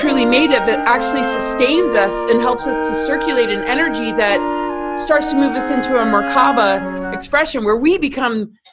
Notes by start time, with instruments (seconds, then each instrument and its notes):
0.00 bassoon D4, clarinet F4, oboe A#4, flute F5
0.46 bassoon D#4, clarinet D#4, flute G5
0.66 clarinet D4
0.87 bassoon A3, clarinet C4, oboe C5, flute F5
1.30 flute D#5
1.70 bassoon A#3, clarinet F4, oboe A#4, flute D5
2.57 bassoon D#3, clarinet D#4, flute G5
3.83 bassoon D#4
4.23 bassoon D4, clarinet F4, flute A#5
4.68 flute G#5
5.08 bassoon D#4, clarinet D#4, flute F#5
5.53 bassoon C4, oboe G#4
5.93 bassoon C#4, clarinet C#4, flute F5
6.35 bassoon C#3
6.79 bassoon F#3, flute C#5
7.01 oboe F#4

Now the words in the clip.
truly made of it actually sustains us and helps us to circulate an energy that starts to move us into a merkaba expression where we become